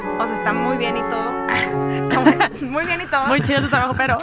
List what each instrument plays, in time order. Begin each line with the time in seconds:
0.00 double bass F#3, saxophone D4, flute G#4, trumpet B4
0.41 double bass F3, saxophone C#4
0.83 double bass F#3, trumpet A4
1.23 flute F#4
1.65 double bass C#3, trumpet G#4
2.06 flute F4